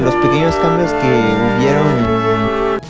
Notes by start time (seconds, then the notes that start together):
0.00 A#3 D4 F4 D5
0.38 G4 E5
0.80 A3 A4 F5
1.19 G3 A#4
1.63 E5
2.00 A3 C#4 A4
2.41 G4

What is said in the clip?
los pequeños cambios que hubieron en,